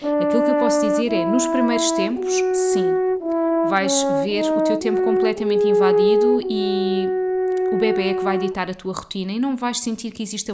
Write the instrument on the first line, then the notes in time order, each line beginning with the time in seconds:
horn
0.01 D4
1.06 E4
2.15 F#4
3.20 E4
3.74 C#4
4.29 D#4
4.80 F#4
5.36 G#4
6.41 F#4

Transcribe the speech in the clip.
Aquilo que eu posso dizer é, nos primeiros tempos, sim, vais ver o teu tempo completamente invadido e o bebê é que vai ditar a tua rotina e não vais sentir que exista